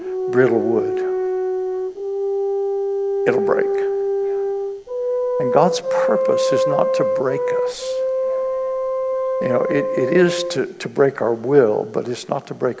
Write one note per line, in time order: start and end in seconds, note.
0.00 1.94 F#4
1.95 4.86 G4
4.87 5.83 B4
5.83 7.24 C5
7.24 7.73 B4
7.77 10.67 C5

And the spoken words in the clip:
brittle wood, it'll break. And God's purpose is not to break us. You know, it, it is to, to break our will, but it's not to break